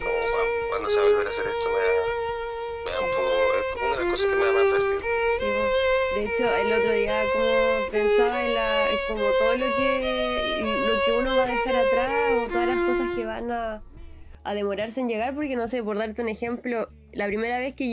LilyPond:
\new Staff \with { instrumentName = "violin" } { \time 4/4 \tempo 4 = 144 ais'2 gis'4 ais'4~ | ais'2. c''4~ | c''4 ais'8 f'8 g'2 | ais'4 c''2 ais'4~ |
ais'4 c''2 gis'4 | cis''2 c''4 cis''4 | dis''4. cis''4. c''8 ais'8 | c''4 ais'4 f'2 | }